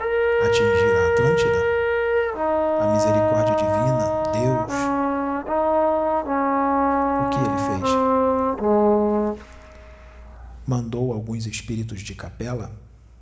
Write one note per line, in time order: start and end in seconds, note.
0.00 2.34 A#4
2.34 4.68 D#4
4.68 5.45 C#4
5.47 6.24 D#4
6.24 7.79 C#4
7.79 8.57 C4
8.59 9.36 G#3